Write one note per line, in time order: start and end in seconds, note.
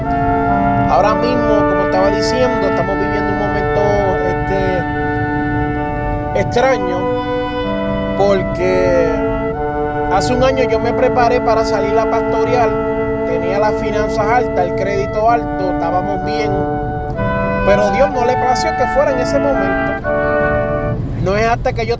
0.00 0.46 A3
0.00 0.96 C#4
0.00 6.67 A4
0.00 0.96 F5
0.46 0.93 G3
0.96 1.44 F#3
0.96 2.38 D4
0.96 1.91 D5
1.44 1.92 D3
1.91 2.86 A3
1.91 2.86 E5
2.38 2.85 C#4
2.86 5.71 D3
2.86 8.59 D4
2.86 7.62 F#5
5.74 6.67 D4
6.67 7.62 B3
6.67 8.57 B4
7.62 8.56 G3
7.62 9.52 E5
8.56 9.52 A3
8.56 9.54 C#4
8.56 17.14 A4
9.52 10.47 D3
9.52 10.49 D4
9.52 10.47 F#5
10.47 15.23 A3
10.47 15.23 C#4
10.47 15.23 E5
15.23 19.04 D4
15.23 16.18 D4
15.23 17.13 F#5
16.18 17.13 D3
17.13 18.10 G3
17.13 18.11 B4
17.13 17.60 E5
17.63 17.85 F#5
17.85 18.09 G5
18.09 19.06 A3
18.09 19.53 A4
18.09 19.04 F#5
19.04 20.02 A2
19.04 19.99 C#4
19.04 20.00 E5
19.53 20.01 G4
20.01 20.99 D3
20.01 20.96 A3
20.01 20.97 F#4
20.01 20.98 D5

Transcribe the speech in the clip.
Ahora mismo, como estaba diciendo, estamos viviendo un momento este, extraño porque hace un año yo me preparé para salir a pastorear, tenía las finanzas altas, el crédito alto, estábamos bien, pero Dios no le plació que fuera en ese momento. No es hasta que yo